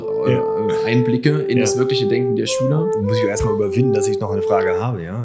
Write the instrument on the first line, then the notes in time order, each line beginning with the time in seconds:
horn
0.00 A4
1.23 G4
2.45 C5
2.74 A4
3.03 B4
3.31 A4
3.62 G4
4.25 A4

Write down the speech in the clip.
ja. Einblicke in ja. das wirkliche Denken der Schüler. Muss ich erstmal überwinden, dass ich noch eine Frage habe, ja?